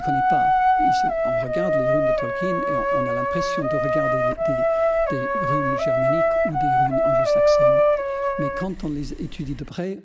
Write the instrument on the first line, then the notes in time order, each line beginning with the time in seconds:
flute
0.00 F#5
1.08 E5
1.45 D#5
2.17 C#5
3.61 D#5
4.36 E5
5.06 C#5
5.78 E5
6.52 F#5
6.90 E5
7.25 D5
7.96 C#5